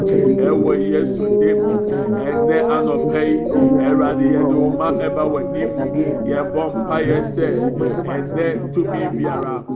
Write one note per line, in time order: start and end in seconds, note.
0.00 1.18 G3
1.18 2.32 G#3
2.32 3.49 A#3
3.52 4.68 C4
4.68 7.03 C#4
7.04 9.40 C#3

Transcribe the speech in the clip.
Ewe Yesu demu. Ene Awurade yɛde wo ma ɛba w'anim. Yɛbɔ yɛbɔ mpaeɛ sɛ ɛnɛ tumi biara